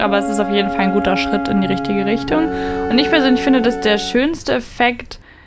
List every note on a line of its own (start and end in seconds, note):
0.00 4.19 C#4
0.00 1.62 C#4
0.00 2.26 G#4
0.00 2.25 F5
1.62 2.26 C#3
2.25 4.22 F#3
2.25 4.20 A4
2.25 4.18 F#5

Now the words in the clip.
aber es ist auf jeden Fall ein guter Schritt in die richtige Richtung. Und ich persönlich finde, dass der schönste Effekt